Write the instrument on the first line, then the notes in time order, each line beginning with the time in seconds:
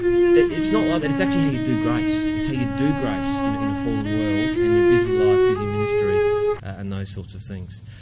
viola
0.00 F4
0.50 D#4
1.02 C#4
1.52 D#4
2.53 C#4
4.04 D#4
4.55 F4
5.05 F#4
5.55 G#4